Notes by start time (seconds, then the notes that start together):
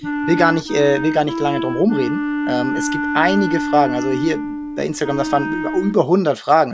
0.00 D4
0.64 D#4
1.24 E4
1.85 D4
5.00 D#4